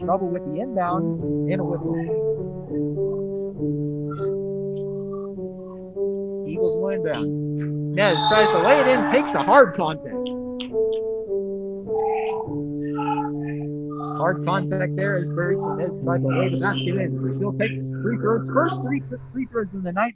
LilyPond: \new Staff \with { instrumentName = "tuba" } { \time 4/4 \tempo 4 = 101 fis4. e8 d4 e8 a8 | fis8 d8 g4 d4 g4~ | g4 fis4 g4 a4 | d2 a4 d'4 |
cis'4 b4 a4 g4 | a4 d2.~ | d2 g4 c4~ | c1 | }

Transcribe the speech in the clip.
trouble with the inbound and a whistle. Eagles will inbound. Nez tries to lay it in, takes a hard contact. Hard contact there as Grace Nez tried to lay the basket in. So she'll take free throws. First three free throws in the night